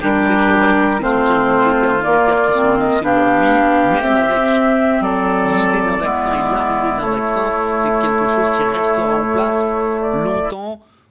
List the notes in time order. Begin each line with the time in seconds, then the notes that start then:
0.00 G3 D4 G4 A#4
0.98 A3 C4 F4 C5
2.01 A#3 D5
2.52 C4
2.78 D#5
3.01 B3 D4 G4 F5
4.00 C4 E5
5.00 F#3 A4 D5
6.02 G#3 B3 E4
6.99 A3 C#5
10.01 D5